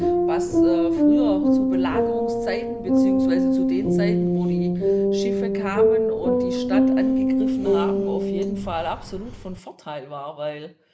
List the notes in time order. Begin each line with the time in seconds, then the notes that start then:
0.00 F4
0.52 E4
0.96 D4
1.42 C4
1.94 A#3
2.87 C4
3.84 F3
4.79 G3
5.74 A3
6.23 B3
6.70 C4
7.63 G3